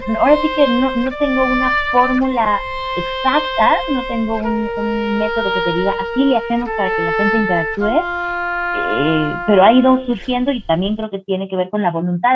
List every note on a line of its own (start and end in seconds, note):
0.00 1.10 C5
1.10 2.21 D5
2.23 4.43 C5
4.43 6.65 A#4
6.65 7.76 A4
7.80 10.02 F4